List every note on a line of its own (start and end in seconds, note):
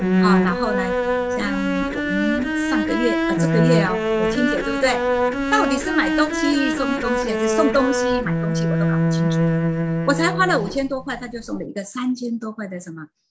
0.00 0.48 F#3
0.48 1.44 B3
1.44 1.92 C#4
1.94 2.42 D4
2.42 2.88 D#4
2.88 3.36 E4
3.36 3.85 E3
3.87 4.34 A3
4.34 4.58 D4
4.61 4.85 C#4
4.85 5.32 B3
5.32 5.81 C#4
5.84 6.30 D#4
6.30 6.54 E4
6.54 6.77 D#4
6.77 7.01 C#4
7.02 7.26 B3
7.26 7.74 A3
7.75 8.23 B3
8.24 10.66 E3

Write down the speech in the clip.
好，然后呢？像我们上个月呃，这个月哦，母亲节对不对？到底是买东西送东西，还是送东西买东西？我都搞不清楚。我才花了五千多块，他就送了一个三千多块的什么